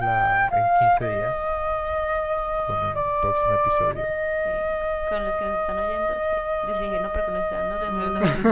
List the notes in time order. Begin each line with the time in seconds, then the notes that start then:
0.00 G5
0.50 F5
0.99 D#5
2.95 D5
3.94 D#5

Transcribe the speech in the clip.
la, en 15 días con un próximo episodio. Sí. Con los que nos están oyendo, sí. Yo sí dije, no, pero con Esteban nos vemos. Nosotros